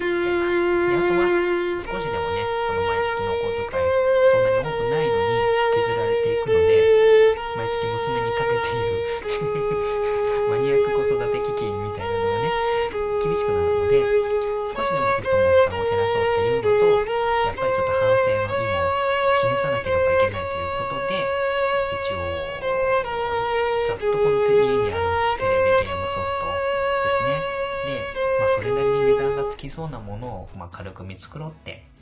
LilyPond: \new Staff \with { instrumentName = "violin" } { \time 4/4 \tempo 4 = 65 f'2 ais'2 | c''4 ais'2 a'4 | ais'2 gis'2~ | gis'4 ais'4 gis'2 |
cis''8 c''8 ais'4 gis'8 ais'8 c''4 | cis''4. c''8 cis''2~ | cis''8 c''8 ais'4 gis'4 ais'8 c''8 | cis''2~ cis''8 c''8 gis'4 | }